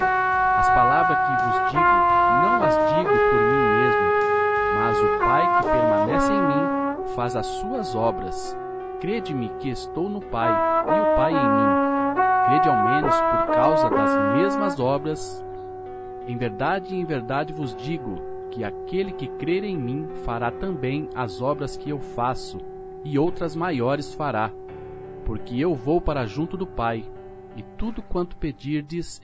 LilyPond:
\new Staff \with { instrumentName = "trombone" } { \time 4/4 \tempo 4 = 69 fis'2 f'4 dis'8 gis'8~ | gis'2 f'8 dis'8 cis'4 | fis'1 | e'8 dis'8 cis'4 fis'4 e'8 dis'8 |
cis'4 fis'2.~ | fis'1~ | fis'1~ | fis'1 | }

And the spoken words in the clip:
As palavras que vos digo, não as digo por mim mesmo, mas o Pai que permanece em mim faz as suas obras. Crede-me que estou no Pai e o Pai em mim. Crede ao menos por causa das mesmas obras. Em verdade, em verdade vos digo que aquele que crer em mim fará também as obras que eu faço, e outras maiores fará, porque eu vou para junto do Pai, e tudo quanto pedirdes